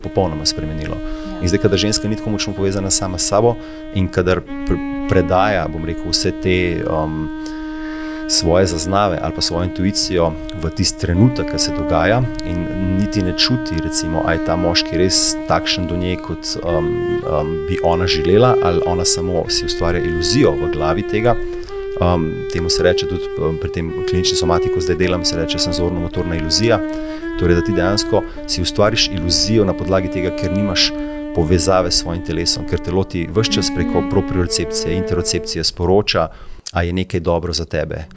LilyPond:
\new Staff \with { instrumentName = "viola" } { \time 4/4 \tempo 4 = 54 dis'1 | cis'4 dis'2.~ | dis'2 d'4 dis'4~ | dis'2. f'8 g'8~ |
g'4. f'2 g'8~ | g'4. fis'4 d'4 dis'8~ | dis'8 e'4 d'2~ d'8~ | d'2 cis'4 a4 | }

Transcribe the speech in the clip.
popolnoma spremenilo. Ja. In zdaj, kadar ženska ni tako močno povezana sama s sabo in kadar pr predaja, bom rekel, vse te. Um, svoje zaznave ali pa svojo intuicijo v tisti trenutek, ki se dogaja, in niti ne čuti, recimo, da je ta moški res takšen do nje, kot um, um, bi ona želela, ali ona samo si ustvarja iluzijo v glavi tega. Um, temu se reče tudi um, pri tem kliničnem somatiku, zdaj delam, se reče senzorno-motorna iluzija. Torej, da ti dejansko si ustvariš iluzijo na podlagi tega, ker nimaš povezave s svojim telesom, ker telo ti vse čas preko propriocepcije, interocepcije sporoča, a je nekaj dobro za tebe.